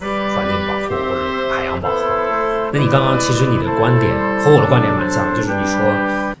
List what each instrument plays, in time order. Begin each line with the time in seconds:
0.00 bassoon G3, clarinet G4, oboe B4, flute D5
0.89 bassoon C4, oboe C5, flute E5
1.81 bassoon B3, oboe E4, clarinet A4, flute C5
2.28 bassoon A3
2.71 bassoon G#3, clarinet E4, oboe B4, flute D5
3.65 bassoon A3, oboe A4, flute C5
4.08 bassoon G3
4.55 bassoon F#3, clarinet D4, flute D5
4.98 flute C5
5.45 bassoon G3, oboe G4, flute B4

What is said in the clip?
环境保护或者海洋保护，那你刚刚其实你的观点和我的观点蛮像的，就是你说